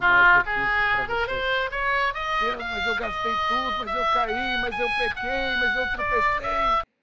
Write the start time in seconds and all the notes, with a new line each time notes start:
0.01 F4
0.45 G#4
1.08 A#4
1.27 C5
1.71 C#5
2.14 D#5
2.59 F5
3.02 D#5
3.86 E5
4.27 F#5
4.71 G#5
5.15 F#5
5.97 D5
6.42 E5